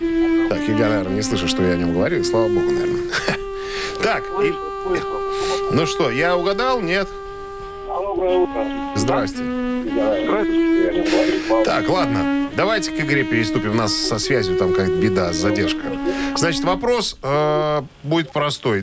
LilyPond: \new Staff \with { instrumentName = "viola" } { \time 4/4 \tempo 4 = 114 e'4 d'4 c'2 | f'2 g'2~ | g'1~ | g'2.~ g'8. cis'16~ |
cis'4.~ cis'16 b4 cis'8 dis'8 e'16~ | e'8. dis'4 e'8 dis'8 cis'4 dis'16~ | dis'2. fis'4~ | fis'4 dis'4 cis'2 | }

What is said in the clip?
Так, Илья, наверное, не слышит, что я о нем говорю. Слава богу, наверное. Так, и- Слышал, ну что, я угадал? Нет? Доброе утро. Здрасте. Слава Так, ладно. Давайте к игре переступим. У нас со связью там какая-то беда, задержка. Значит, вопрос э, будет простой.